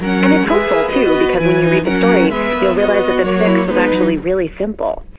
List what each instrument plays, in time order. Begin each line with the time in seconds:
0.00 cello F#3, viola C#4, violin A#4 F#5
0.43 cello G#3, viola G#4, violin B4 E5
0.66 cello A#3
0.88 cello B3, viola F#4, violin D#5
1.37 cello E3, viola E4, violin G#5
1.62 viola D#4
1.82 cello F#3, viola C#4, violin A#4 F#5
2.28 cello G#3, viola B3, violin B4 E5
2.52 cello A#3
2.78 cello B3, violin F#4 D#5
3.22 cello F#3, viola A#3, violin C#5
3.45 violin E4
3.66 cello G#3, viola B3, violin D#4 B4
3.92 cello F#3, viola D#4